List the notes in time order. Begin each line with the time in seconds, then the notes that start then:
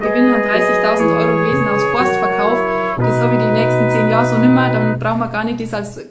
0.00 G#3 G#4 B4 D#5
0.51 F#3
0.99 E3 C#5
1.50 C#3
1.99 F#3 F#4 A#4
2.48 E4
2.96 B2 D#4 F#4 B4